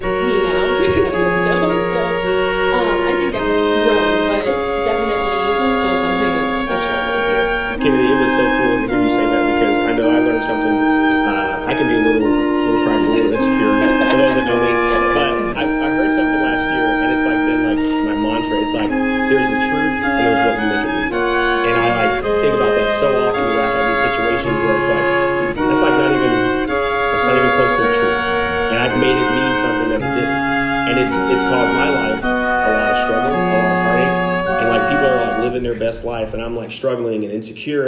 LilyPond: <<
  \new Staff \with { instrumentName = "violin" } { \time 4/4 \tempo 4 = 54 cis''2. dis''4 | f''2 g''4 gis''4 | f''4 g''4. gis''8 ais''4 | gis''2 g''2 |
ais''4 gis''4 f''8 fis''16 gis''16 fis''8 f''8 | dis''4 f''4 cis''4 fis''4 | f''4 fis''2 f''4 | fis''4 dis''4 cis''2 | }
  \new Staff \with { instrumentName = "oboe" } { \time 4/4 ais'4 gis'8 ais'4. c''4 | cis''2. c''4 | ais'1 | c''4 d''4 ais'2~ |
ais'4 gis'2 cis''4 | c''4 cis''4 gis'4 ais'8 c''8 | cis''2 c''4 gis'4 | ais'4 fis'4 gis'4 fis'4 | }
  \new Staff \with { instrumentName = "clarinet" } { \time 4/4 fis'4 gis'4 fis'8 f'8 dis'4 | gis'2 ais'4 dis'4 | f'4 dis'2 f'4 | dis'4 f'4 dis'2~ |
dis'2 cis'8 dis'8 f'8. fis'16 | gis'2 f'4 fis'4 | gis'4 ais'4 dis'4 cis'4~ | cis'4 b2 ais4 | }
  \new Staff \with { instrumentName = "tuba" } { \time 4/4 fis4 f4 fis4 gis4 | cis'4 c'4 ais4 c'4 | d'4 dis'2 d'4 | c'4 ais4 dis'2~ |
dis'4 c'4 cis'4 ais4 | gis4 cis'4 cis4 dis'4 | cis'8 b8 ais4 gis4 cis4 | fis4 b4 f4 fis4 | }
>>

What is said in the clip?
me now still. So um, I think I've grown, but definitely still something that's a struggle. Yeah, Kennedy, it was so cool to hear you say that because I know I learned something. Uh, I can be a little, little prideful, a little insecure for those that know me. But I, I heard something last year, and it's like been like my mantra. It's like there's the truth, and there's what you make it mean. And I like think about that so often where I have these situations where it's like that's like not even that's not even close to the truth, and I've made it mean something that it didn't, and it's it's caused my life a lot of struggle, a lot of heartache, and like people are like living their best life, and I'm like struggling and insecure,